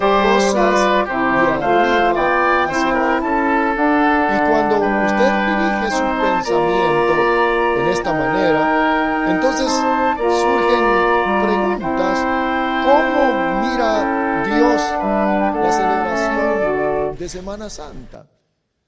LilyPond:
<<
  \new Staff \with { instrumentName = "flute" } { \time 4/4 \tempo 4 = 112 d''8 c''8 d''4 c''4 f''4 | g''2 a''4 fis''4~ | fis''4 g''2~ g''8 a''8 | ais''2. g''4~ |
g''2 a''4 ais''4~ | ais''2 g''2~ | g''2. fis''4 | e''8 fis''16 g''16 fis''4 e''8 d''4. | }
  \new Staff \with { instrumentName = "oboe" } { \time 4/4 c''4 b'4 g'4 c''4 | d''4 c''8 ais'8 a'2~ | a'4 b'2 c''4 | d''2. ais'4~ |
ais'2 c''4 d''4~ | d''2 c''2~ | c''2 a'2 | b'4 a'2. | }
  \new Staff \with { instrumentName = "saxophone" } { \time 4/4 g'4 f'4 e'4 f'4~ | f'4 e'2 d'4~ | d'2. dis'4 | f'2. dis'4~ |
dis'2. f'4~ | f'2 e'2~ | e'2. d'4~ | d'2 cis'4 fis'4 | }
  \new Staff \with { instrumentName = "bassoon" } { \time 4/4 g2 c4 a4 | b4 c'4 cis'4 d'4 | d4 g2 c'4 | ais2. dis4~ |
dis4 dis'4 c'4 ais4~ | ais4 g4 c'2~ | c'2 cis'4 d'4 | g4 a2 d4 | }
>>